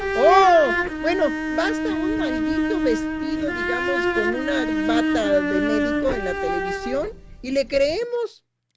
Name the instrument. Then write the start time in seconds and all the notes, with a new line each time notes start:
cello
0.00 G4
0.42 F4
0.87 D#4
3.47 F4
4.33 D#4
5.21 D4
6.11 G4